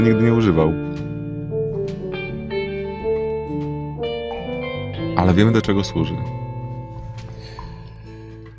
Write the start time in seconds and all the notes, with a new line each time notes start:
0.00 A3
0.53 D3
1.49 A3
1.72 G3
2.00 F#3
2.49 G3
3.01 A3
3.46 D3
3.97 A#3
4.45 B3
4.97 E3
5.46 F#3
5.93 B2